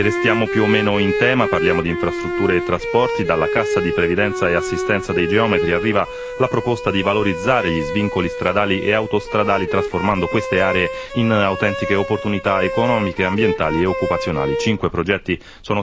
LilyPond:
\new Staff \with { instrumentName = "violin" } { \time 4/4 \tempo 4 = 130 f'4 g'4 gis'4 g'4 | f'2 ais'4 gis'4~ | gis'4 fis'2 gis'4~ | gis'4 b'2.~ |
b'1 | ais'4 gis'8 ais'8 c''2 | cis''2. c''4~ | c''8 ais'8 a'8 ais'8 c''4 ais'4 | }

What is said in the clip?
restiamo più o meno in tema, parliamo di infrastrutture e trasporti, dalla Cassa di Previdenza e Assistenza dei Geometri arriva la proposta di valorizzare gli svincoli stradali e autostradali trasformando queste aree in autentiche opportunità economiche, ambientali e occupazionali. Cinque progetti sono